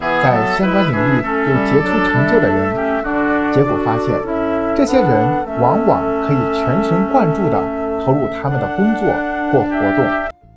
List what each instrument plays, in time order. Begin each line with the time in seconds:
0.00 bassoon E3, clarinet B3, oboe G#4, flute E5
0.28 bassoon F#3, oboe A4
0.60 bassoon G#3, clarinet E4, oboe B4
0.91 bassoon E3, clarinet D4, oboe G#4
1.21 bassoon A3, clarinet C#4, oboe A4
1.52 bassoon G3
1.79 bassoon F#3, clarinet D4, flute D5
2.12 bassoon G3, flute E5
2.44 bassoon A3
2.72 clarinet C#4, oboe G4
3.02 bassoon D3, clarinet D4, oboe F#4, flute D5
3.62 bassoon D4, clarinet F#4, oboe A4
4.23 bassoon C#4, clarinet E4, flute E5
4.85 bassoon B3, clarinet D4, flute F#5
5.44 bassoon A3, clarinet C#4, flute E5
8.44 clarinet D4, bassoon D4, flute F#5
9.69 oboe G4, flute E5